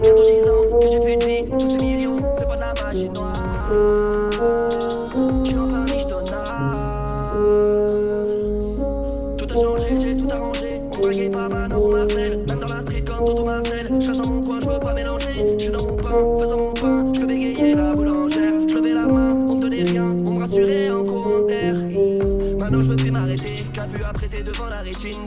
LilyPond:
\new Staff \with { instrumentName = "tuba" } { \time 4/4 \tempo 4 = 82 a4 ais4 c'4 cis'4 | fis4 gis4 ais4 c'4 | cis'4 cis4 gis2 | cis'4 ais8 c'8 cis'4 g4 |
gis4 cis4 ais4 c'4 | cis'4 gis4 ais4 c'4 | d'4 dis'4 c'4 f4 | g4 gis8 f8 g4 c4 | }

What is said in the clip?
Bientôt 10 ans que j'ai plus de vie, tous ces millions, c'est pas de la magie noire. Je suis enfin michetonnard. Changé, j'ai tout arrangé. On me draguait pas Manon ou Marcel. Même dans la street comme Tonton Marcel. Je dans mon coin, je veux pas mélanger. Je suis dans mon pain, faisant mon pain. Je peux bégayer la boulangère. Je levais la main, on me donnait rien. On me rassurait en courant d'air. Maintenant je veux plus m'arrêter, qu'a vu apprêter devant la rétine.